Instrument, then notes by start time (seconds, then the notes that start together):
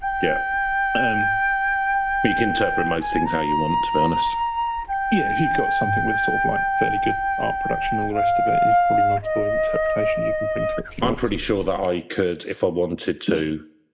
flute
0.00 G5
3.00 G#5
3.24 A#5
4.87 G5
8.11 F5
9.22 D#5